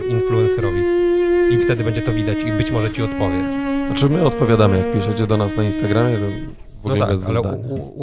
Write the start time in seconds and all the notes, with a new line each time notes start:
0.00 F#4
0.59 F4
1.76 D#4
2.94 C#4
4.10 A#3
5.30 D#4